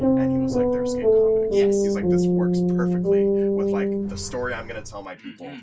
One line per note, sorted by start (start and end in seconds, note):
0.00 0.51 C4
0.52 1.01 B3
1.01 1.50 A3
1.50 2.01 G3
2.02 3.03 F3
3.03 4.05 G3